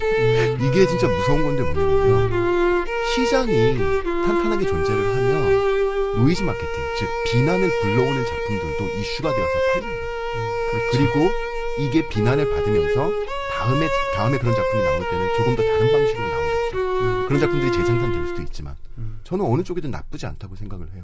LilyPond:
\new Staff \with { instrumentName = "violin" } { \time 4/4 \tempo 4 = 104 a'4 b'2 g'4 | f'4 ais'4 a'8 g'8 f'4 | g'2. ais'4~ | ais'1 |
c''4 ais'2.~ | ais'4 gis'2 cis''4~ | cis''4 c''4 ais'4 a'4 | ais'4 fis'4 f'2 | }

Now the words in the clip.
음. 이게 진짜 무서운 건데 뭐냐면요. 음. 시장이 탄탄하게 존재를 하면 노이즈 마케팅, 즉 비난을 불러오는 작품들도 이슈가 되어서 팔려요. 음. 그렇죠. 그리고 이게 비난을 받으면서 다음에 다음에 그런 작품이 나올 때는 조금 더 다른 방식으로 나오겠죠. 음. 그런 작품들이 재생산될 수도 있지만 음. 저는 어느 쪽이든 나쁘지 않다고 생각을 해요.